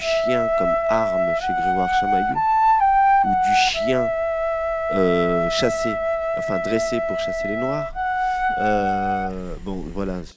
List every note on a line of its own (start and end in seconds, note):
0.00 1.40 E5
1.40 2.33 F#5
2.34 2.79 A5
2.79 3.23 G5
3.23 3.70 F#5
3.73 7.92 E5
7.92 9.32 F#5